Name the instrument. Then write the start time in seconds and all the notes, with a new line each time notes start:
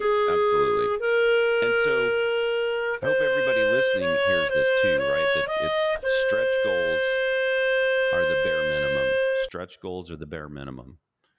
clarinet
0.00 G#4
1.00 A#4
3.01 C5
4.00 C#5
4.50 C5
4.99 C#5
5.47 D#5
6.02 C5